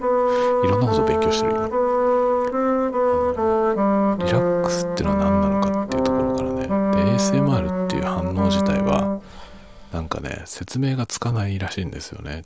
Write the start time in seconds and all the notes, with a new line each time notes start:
0.00 B3
0.85 A3
1.70 B3
2.51 C4
2.91 B3
3.36 A3
3.75 G3
4.17 F3
5.03 G3
5.86 C3
6.68 G3
7.49 F#3
8.36 G3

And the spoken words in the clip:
いろんなこと勉強してる今。リラックスっていうのは何なのかっていうところからね。で、ASMR っていう反応自体は、なんかね、説明がつかないらしいんですよね。